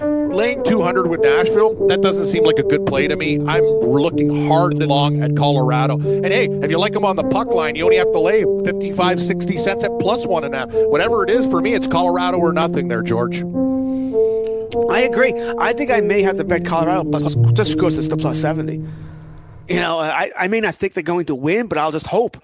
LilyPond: \new Staff \with { instrumentName = "tuba" } { \time 4/4 \tempo 4 = 102 d'8 cis'8 b4 a4 g4 | a8 g8 fis8 d8 a4 d4~ | d2~ d16 g4.~ g16~ | g16 c'8 ais8 a4 g4 f8.~ |
f16 ais2 a8 ais8 c'8.~ | c'4 f2 c'4 | a4 ais2 gis8 g8 | f8 dis8 d8 ais,8 dis2 | }